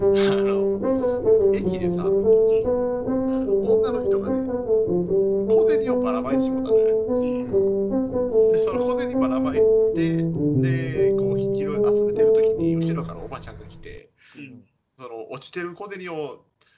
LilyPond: \new Staff \with { instrumentName = "tuba" } { \time 4/4 \tempo 4 = 148 g2 c'8 b8 a8 g8 | fis8 f8 g8 a4 b4 c'8~ | c'8 g8 a8 b8 g8 c'8 b8 a8 | f8 g4 a4 b4 c'8~ |
c'8 a4 b4 g4 c'8 | b8 a4 b4 c'4 a8~ | a8 e4 d8 c4 g4~ | g4 gis4 a4 e4 | }